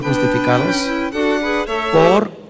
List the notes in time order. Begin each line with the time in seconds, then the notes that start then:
0.00 B3 D4 B4 G5
0.56 C#4
0.84 E4
1.11 D4 F#4 A4 F#5
1.41 G#4 B4
1.66 A3 A4 C#5 E5
1.94 G4